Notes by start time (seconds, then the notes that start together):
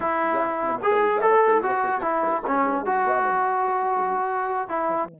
0.00 E4
0.82 G#4
1.21 A4
1.62 F#4
2.01 E4
2.46 C#4
2.85 F#4
4.68 E4